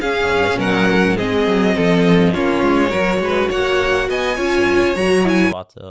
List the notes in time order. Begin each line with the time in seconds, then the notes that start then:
0.00 C#4 G#4 F5
0.58 F#3 A#4 F#5
1.16 G#3 C4 G#4 D#5
1.47 F#3
1.76 F3 A4
2.33 A#3 C#4 F4 C#5
2.62 G#3
2.89 F#3 F#4 A#4
3.20 G#3 B4
3.49 A#3 C#5 F#5
4.09 B3 D#5 G#5
4.36 C#4 F4 C#5
4.95 F#3 F#4 A#5
5.24 E4 G#5